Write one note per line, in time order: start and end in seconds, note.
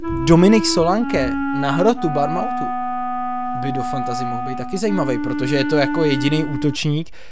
0.00 0.97 E4
0.97 1.93 C#4
1.93 4.83 B3
4.84 6.76 D4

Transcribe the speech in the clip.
Dominik Solanke na hrotu Barmouthu by do fantasy mohl být taky zajímavý, protože je to jako jediný útočník,